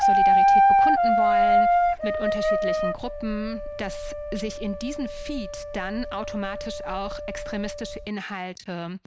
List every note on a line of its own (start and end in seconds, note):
0.00 0.96 G5
0.96 1.94 F5
1.99 2.93 D#5
2.93 8.08 D5